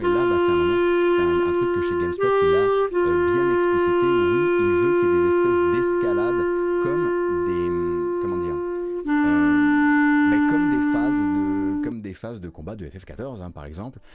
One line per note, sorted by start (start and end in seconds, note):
0.01 2.17 F4
2.17 2.89 G4
2.90 9.05 F4
9.05 11.92 D4